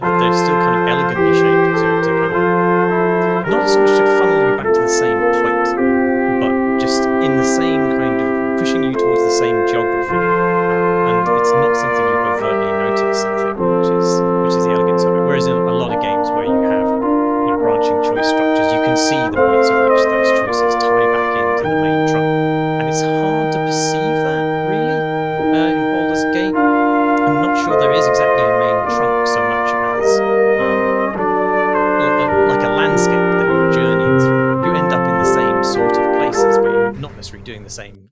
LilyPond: <<
  \new Staff \with { instrumentName = "trumpet" } { \time 4/4 \tempo 4 = 52 c''2. ais'4 | a'4 g'2~ g'8. c''16~ | c''4.~ c''16 d''4 e''4 f''16~ | f''2.~ f''8. g''16~ |
g''8. f''8 dis''8 d''4 g''4~ g''16~ | g''2. f''4 | dis''4 d''4 dis''4 d''8 c''8 | ais'2 a'4 g'8 a'16 ais'16 | }
  \new Staff \with { instrumentName = "horn" } { \time 4/4 a'4 g'8 a'16 ais'16 a'4 g'4 | f'4.~ f'16 e'2 f'16~ | f'8. a'4 ais'2 a'16~ | a'4.~ a'16 ais'2~ ais'16~ |
ais'8. c''4 ais'2~ ais'16~ | ais'1 | c''4 ais'2 a'4 | g'2 f'2 | }
  \new Staff \with { instrumentName = "trombone" } { \time 4/4 f'4 g'4 f'8 e'8 d'4 | c'1~ | c'8. f'2 g'4 c'16~ | c'4.~ c'16 d'8 dis'8 f'8 d'8 dis'16~ |
dis'8. c'4 f'4 dis'4~ dis'16~ | dis'2. f'4~ | f'2 ais8 c'8 d'4~ | d'4 c'2 d'8 ais8 | }
  \new Staff \with { instrumentName = "tuba" } { \time 4/4 f4 e4 f4 g4 | a8 ais8 c'2~ c'8. a16~ | a8. f4 ais4 g4 f16~ | f4.~ f16 ais8 c'8 d'8 ais8 dis'16~ |
dis'8. a4 ais4 dis4~ dis16~ | dis2 dis'4 d'4 | a4 ais4 g4 fis4 | g8 f8 e8 c8 f8 g8 ais8 g8 | }
>>